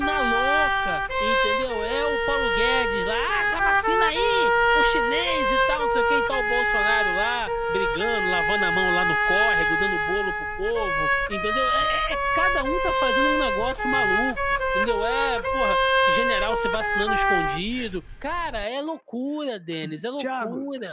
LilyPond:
\new Staff \with { instrumentName = "oboe" } { \time 4/4 \tempo 4 = 109 g'2 c''4 ais'4~ | ais'2 gis'8 g'8 a'8 ais'8~ | ais'4. c''4 ais'4 gis'8~ | gis'4. ais'4 gis'4.~ |
gis'2.~ gis'8 cis''8~ | cis''8 dis''4. cis''4 c''4~ | c''4 gis'4 cis''8 c''8 ais'4 | c''2 ais'8 gis'8 g'4 | }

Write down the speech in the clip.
na louca, entendeu? É o Paulo Guedes lá, ah, essa vacina aí, o chinês e tal, não sei o que, e tal o Bolsonaro lá, brigando, lavando a mão lá no córrego, dando bolo pro povo, entendeu? É, é, é cada um tá fazendo um negócio maluco, entendeu? É, porra, general se vacinando escondido. Cara, é loucura, Denis, é loucura.